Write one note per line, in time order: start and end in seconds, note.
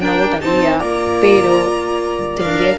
0.00 0.40 D4
0.00 0.39 D4
0.00 0.41 A#4
0.00 0.40 G5
0.39 0.80 C4
0.39 0.79 D#4
0.39 0.78 C5
0.39 0.79 A5
0.78 2.40 A#3
0.78 2.39 F4
0.78 2.77 D5
0.78 2.38 A#5
2.38 2.77 A#4
2.38 2.77 F5
2.45 2.77 D4